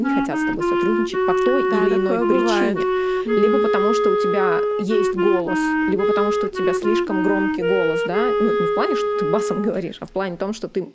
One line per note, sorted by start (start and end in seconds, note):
0.00 0.27 C#4
0.28 0.55 D#4
0.57 1.09 F4
1.09 2.16 F#4
2.16 2.71 F4
2.72 3.25 F#4
3.25 4.87 G#4
4.87 5.14 F#4
5.14 5.42 F4
5.44 5.95 D#4
5.95 6.49 G#4
6.52 6.79 F#4
6.81 7.05 F4
7.05 7.58 D#4
7.58 8.11 A#4
8.11 9.73 G#4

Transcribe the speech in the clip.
не хотят с тобой сотрудничать по той да, или иной причине. Бывает. Либо потому, что у тебя есть голос, либо потому, что у тебя слишком громкий голос, да, ну, не в плане, что ты басом говоришь, а в плане том, что ты